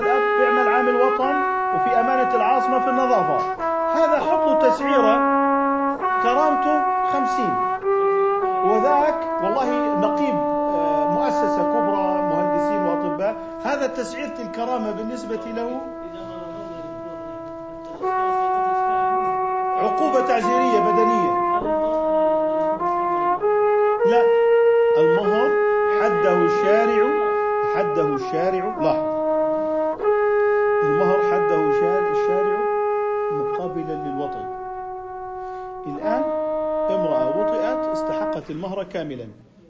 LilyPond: \new Staff \with { instrumentName = "trombone" } { \time 4/4 \tempo 4 = 50 gis'4 fis'2 e'8 dis'8 | cis'4 fis'4. g'8 fis'8 e'8 | d'2. e'4~ | e'2. fis'4~ |
fis'4 f'4 dis'4 f'8 gis'8 | ais'4 gis'2~ gis'8 fis'8 | dis'4 gis'2. | fis'2 dis'2 | }